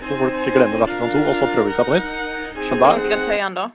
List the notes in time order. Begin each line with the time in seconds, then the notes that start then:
0.00 C4 D#4 C5 G#5
0.83 D4 F4 A#4 F5
1.67 D#4 F#5
2.54 C4 G#4 G#5
2.96 F#5